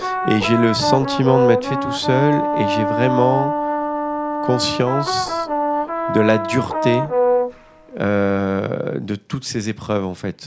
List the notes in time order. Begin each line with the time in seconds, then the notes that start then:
0.00 F#4
0.42 E4
0.79 D4
1.02 C#4
1.22 B3
1.62 C#4
2.01 D4
4.86 E4
5.06 F#4
5.28 E4
5.47 D4
5.87 E4
6.73 D#4
7.08 B3